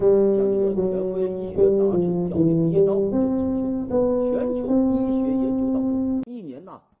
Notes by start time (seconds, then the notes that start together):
0.00 G3
0.75 F#3
1.57 G3
1.92 F3
2.34 E3
2.73 G3
3.11 C4
3.90 B3
4.67 C4